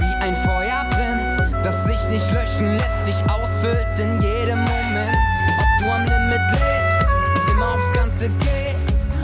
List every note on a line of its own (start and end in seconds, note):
0.00 1.51 F#5
1.51 4.54 E5
4.54 5.04 F#5
5.06 5.81 A5
5.81 6.06 G5
6.06 6.57 F#5
6.60 7.07 E5
7.07 7.56 C#5
7.56 8.06 B4